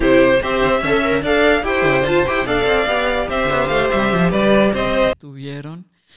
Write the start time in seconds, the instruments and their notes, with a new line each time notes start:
0.00 cello C3, viola E4, violin G4 C5
0.42 cello C4, viola G4, violin C5 E5
0.80 cello C#4, viola A4, violin E5
1.03 viola A#4
1.22 cello D4, viola A4, violin D5 F5
1.62 cello E4, viola G4, violin C5 G5
2.04 cello F4, viola F4, violin A5
2.25 cello E4, viola G4, violin G5
2.46 cello D4, viola A4, violin D5 F5
2.65 cello C4
2.86 cello B3, viola G4
3.28 cello C4, violin C5 E5
3.50 cello B3
3.67 cello A3, violin F5
3.90 cello G3, violin E5
4.13 cello F3
4.30 cello G3, violin B4 D5
4.73 cello C4, violin C5 D#5